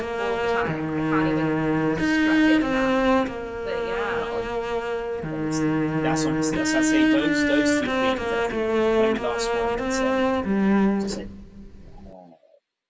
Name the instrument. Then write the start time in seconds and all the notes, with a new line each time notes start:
cello
0.00 A#3
0.67 D#3
1.99 D#4
2.61 C4
3.27 A#3
5.23 D#3
6.55 D#4
7.19 D4
7.86 C4
8.17 A#3
8.50 A3
9.17 A#3
9.78 C4
10.44 G3